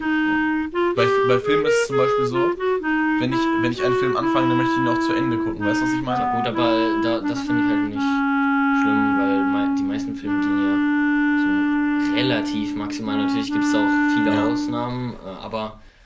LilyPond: \new Staff \with { instrumentName = "clarinet" } { \time 4/4 \tempo 4 = 129 dis'4. f'8 g'4 gis'8 ais'8 | gis'4 f'8 fis'8 dis'4 e'4 | fis'4 e'2. | dis'4 b4 e'4. d'16 cis'16 |
d'4 cis'2.~ | cis'2 d'2~ | d'1 | cis'4 d'2. | }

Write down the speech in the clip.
ja. Bei, bei Filmen ist es zum Beispiel so, wenn ich, wenn ich einen Film anfange, dann möchte ich ihn auch zu Ende gucken. Weißt du, was ich meine? Ja, gut, aber da, das finde ich halt nicht schlimm, weil die meisten Filme gehen ja so relativ maximal. Natürlich gibt es auch viele ja. Ausnahmen, äh, aber